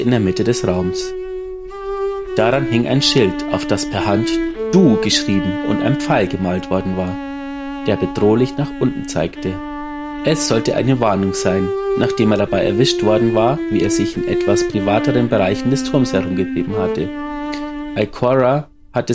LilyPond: \new Staff \with { instrumentName = "viola" } { \time 4/4 \tempo 4 = 106 fis'2. g'4 | fis'8 e'8 d'2 e'4 | a4 d'2 cis'4~ | cis'1~ |
cis'8 d'2. g'8~ | g'2 f'2 | e'4 f'4 d'4 c'4~ | c'4. a8 d'2 | }